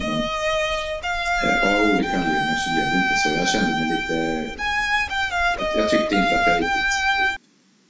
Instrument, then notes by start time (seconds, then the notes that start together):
violin
0.00 D#5
1.02 F5
2.02 G5
4.58 G#5
5.09 G5
5.30 F5
5.58 D#5
6.11 F5
6.61 G5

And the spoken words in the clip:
Men eh, av olika anledningar så blev det inte så. Jag kände mig lite... Jag, jag tyckte inte att jag riktigt